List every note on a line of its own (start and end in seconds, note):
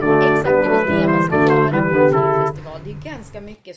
0.00 0.42 D3
0.00 0.44 A3
0.00 0.43 F#4
0.00 0.43 D5
0.43 0.64 G3
0.43 0.65 B3
0.43 0.84 D4
0.43 1.07 B4
0.64 0.85 F#3
0.64 0.86 A3
0.84 1.30 E3
0.84 1.28 G3
0.84 1.26 E4
1.07 1.28 C5
1.28 1.71 D3
1.28 1.70 A3
1.28 1.71 F#4
1.28 1.49 D5
1.49 1.70 C5
1.70 1.91 E3
1.70 1.91 G3
1.70 2.55 G4
1.70 2.12 B4
1.91 2.10 D3
1.91 2.12 B3
2.10 2.52 C#3
2.10 2.54 E4
2.10 2.54 A4